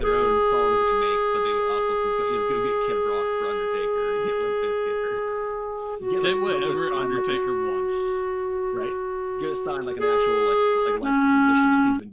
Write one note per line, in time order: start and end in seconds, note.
0.02 5.99 G#4
5.99 9.99 F#4
9.99 10.99 G#4
11.02 12.00 C#4